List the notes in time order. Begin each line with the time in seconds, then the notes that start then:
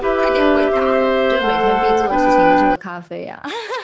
0.00 E4 G4 B4 E5
0.36 D4
0.72 C4 C5
1.40 A3 A4 F#5
2.07 B3 D4 B4 G5